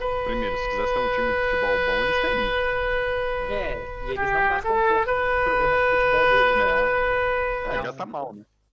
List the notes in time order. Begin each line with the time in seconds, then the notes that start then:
0.00 B4
4.15 G4
4.64 A4
5.06 B4